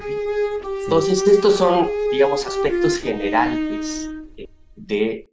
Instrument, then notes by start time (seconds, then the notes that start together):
viola
0.00 G#4
0.63 G4
1.82 G#4
2.44 G4
2.69 F4
3.02 D#4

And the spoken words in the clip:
ritmo. Entonces, estos son, digamos, aspectos generales eh, de